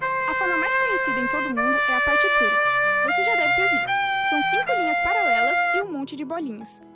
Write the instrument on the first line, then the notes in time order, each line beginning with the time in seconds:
trumpet
0.01 C5
1.55 D5
3.08 F5
3.87 G5
4.66 F5